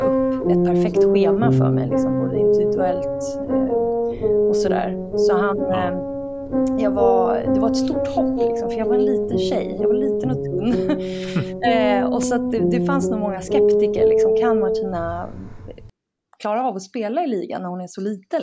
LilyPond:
\new Staff \with { instrumentName = "tuba" } { \time 4/4 \tempo 4 = 129 c'4 f4 g4 c4 | c'4 gis4 cis'4. c'8 | ais4 gis4 fis4 gis4 | cis'2 c'4 ais4 |
c'4 cis'8 c'8 ais4 gis4 | fis4 gis4 cis4 fis4~ | fis4 b2 f4 | fis4 gis4 a2 | }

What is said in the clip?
upp ett perfekt schema för mig, liksom, både individuellt eh, och sådär. Så han, ja. eh, jag var, det var ett stort hopp, liksom, för jag var en liten tjej. Jag var liten och tunn. eh, och så det, det, fanns nog många skeptiker. Liksom, kan Martina klara av att spela i ligan när hon är så liten?